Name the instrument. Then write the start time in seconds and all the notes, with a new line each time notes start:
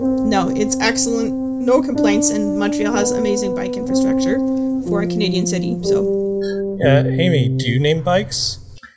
tuba
0.00 C4
1.94 D4
2.93 B3
3.88 C4
4.85 F3
5.83 G3
6.81 C3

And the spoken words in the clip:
No, it's excellent. No complaints. And Montreal has amazing bike infrastructure for a Canadian city. So Yeah, Amy, do you name bikes?